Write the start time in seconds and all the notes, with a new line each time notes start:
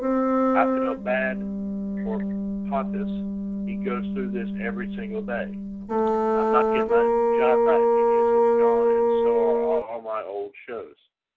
0.00 C4
0.97 G3
5.88 A3
6.87 A#3